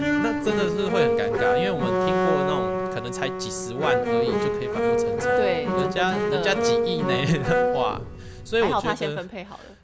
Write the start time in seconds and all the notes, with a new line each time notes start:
0.00 D4
0.47 G#3
0.88 A#3
1.36 B3
1.79 F#3
3.84 B3
4.04 A#3
4.30 G#3
4.74 A#3
5.20 B3
5.65 F#3
6.11 G#3
6.54 A#3
6.99 F#3
7.45 B3